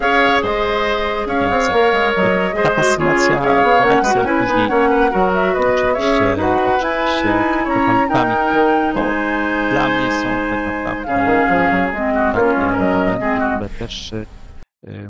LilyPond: <<
  \new Staff \with { instrumentName = "flute" } { \time 4/4 \tempo 4 = 141 f''4 dis''2 f''4~ | f''4 dis''2 cis''4 | f''4 fis''4 gis''4 fis''4~ | fis''8 e''8 dis''4 e''4 fis''4 |
gis''2 ais''4 g''4~ | g''4 gis''2.~ | gis''2 f''2 | dis''4 cis''4 dis''2 | }
  \new Staff \with { instrumentName = "oboe" } { \time 4/4 cis''4 c''2 cis''4~ | cis''2 c''4 gis'4 | cis''4. b'16 ais'16 b'4 cis''8 b'8 | ais'4 b'4 cis''4 b'4~ |
b'2 cis''4 ais'4~ | ais'4 c''2.~ | c''2 gis'2~ | gis'8 fis'8 f'4 ais'4 gis'8 fis'8 | }
  \new Staff \with { instrumentName = "clarinet" } { \time 4/4 gis'1 | ais'2 gis'8 fis'8 f'4 | gis'4 cis'8 fis'8 e'8 dis'8 cis'4 | fis'2 gis'4 fis'4 |
e'2. dis'4~ | dis'1~ | dis'2 cis'2 | c'4 cis'2 c'4 | }
  \new Staff \with { instrumentName = "bassoon" } { \time 4/4 cis'4 gis2 cis'8 c'8 | ais8 gis8 fis4 gis4 cis4 | cis'8 b8 ais8 gis16 ais16 cis'8 b8 ais4 | fis4 b4 cis'4 dis'4 |
e'4 dis'4 cis'4 dis'4 | dis4 gis2.~ | gis2 cis8 dis8 f8 fis8 | gis4 ais8 gis8 fis4 gis4 | }
>>